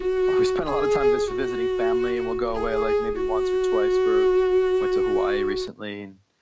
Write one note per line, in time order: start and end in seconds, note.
0.00 0.63 F#4
0.66 1.27 G#4
1.27 2.53 F#4
2.55 3.15 G#4
3.15 5.68 F#4